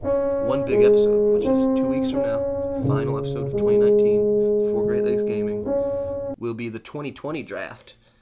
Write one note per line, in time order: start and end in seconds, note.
0.03 0.70 C#4
0.70 1.40 G#3
1.43 2.12 C4
2.12 2.83 C#4
2.83 3.53 C#3
3.53 5.64 G#3
5.65 6.34 C#4